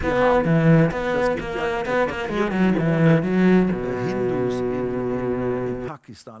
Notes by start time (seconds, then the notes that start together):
0.02 B3
0.44 E3
0.91 B3
1.40 A#3
1.85 B3
2.10 A#3
2.28 G#3
2.51 F#3
2.79 E3
3.23 F#3
3.72 B2